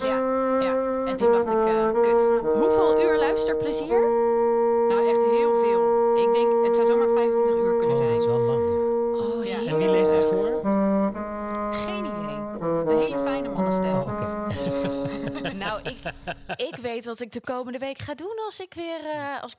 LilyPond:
\new Staff \with { instrumentName = "bassoon" } { \time 4/4 \tempo 4 = 124 c'2~ c'8 ais8 a4 | ais4 dis2. | ais1~ | ais1~ |
ais1 | dis2 g4 gis4~ | gis2 e8 dis8 cis4 | fis4 gis4 cis2 | }